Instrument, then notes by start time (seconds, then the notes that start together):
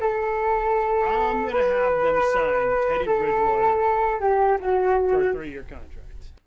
flute
0.00 A4
1.51 B4
3.06 A4
4.20 G4
4.60 F#4